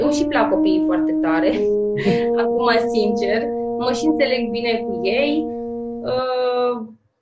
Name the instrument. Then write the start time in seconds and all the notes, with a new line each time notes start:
tuba
0.00 D4
0.49 D#4
1.53 G#3
2.04 A#3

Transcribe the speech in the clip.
Îmi și plac copiii foarte tare, acum sincer, mă și înțeleg bine cu ei. Uh,